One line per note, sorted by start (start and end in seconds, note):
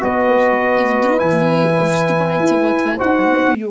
0.00 1.21 B3
0.00 1.17 F#4
0.00 2.96 B4
0.00 1.19 D#5
1.17 2.39 E3
1.17 2.96 E4
1.17 2.97 G#5
2.39 2.99 E4
2.96 3.55 D#4
2.96 3.55 F#4
2.96 3.55 C5
2.96 3.55 F#5